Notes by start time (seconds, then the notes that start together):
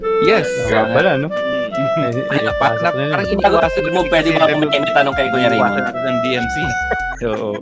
0.01 A4
0.40 B4
0.81 C5
1.29 D5
1.70 E5
2.12 D5
3.38 C5
4.20 D5
4.66 E5
5.10 F5
5.93 E5
6.35 F#5